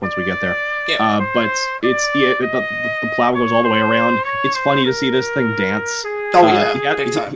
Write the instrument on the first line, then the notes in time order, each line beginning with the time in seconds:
trumpet
0.02 D5
1.19 C5
1.82 D5
2.42 D#5
3.34 C#5
3.64 C5
4.24 C#5
4.54 C5
4.85 A#4
6.04 G#4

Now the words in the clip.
once we get there. Yeah. Uh, but it's yeah, the, the, the plow goes all the way around. It's funny to see this thing dance. Oh Uh, yeah, he, ha- big he- time.